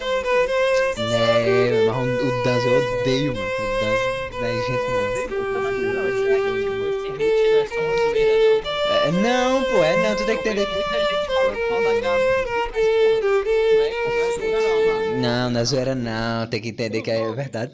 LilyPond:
\new Staff \with { instrumentName = "violin" } { \time 4/4 \tempo 4 = 125 c''8 b'8 c''4 d''4 g'8 a'8 | b'2. c''4~ | c''4 b'2 g'4~ | g'2. a'4 |
ais'4 a'4 d''4 c''4~ | c''2 d''4. c''8 | ais'4 c''4 ais'8 a'4 g'8 | a'4 ais'4 a'2 | }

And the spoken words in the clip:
é muito hate desnecessário. Né, mas o, Danzo eu odeio, mano. O Danzo não é gente Pô, não. odeio pra caralho. Não, mas será que, tipo, esse hate não é só uma zoeira, não, mano? É, não, pô, é não, tu tem Eu que entender. muita gente falando mal da Não, Gabi, mas, porra, não é como Não é se fosse... não, mano. Não, não é zoeira não, tem que entender que é verdade.